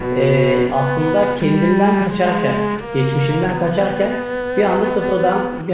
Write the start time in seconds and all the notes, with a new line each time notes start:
0.00 B2
0.69 B3
1.41 G3
2.09 G#3
2.79 A#3
3.52 B3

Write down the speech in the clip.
E, aslında kendimden kaçarken, geçmişimden kaçarken bir anda sıfırdan bir